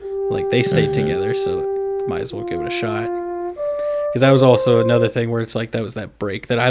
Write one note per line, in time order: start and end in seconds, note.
0.00 2.30 G4
2.30 3.55 F4
3.56 4.18 D5
4.19 5.13 C5